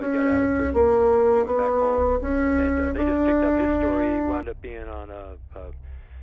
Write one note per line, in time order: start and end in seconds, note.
0.00 0.73 C#4
0.73 1.45 A#3
1.45 2.20 B3
2.21 2.95 C#4
2.96 4.43 D4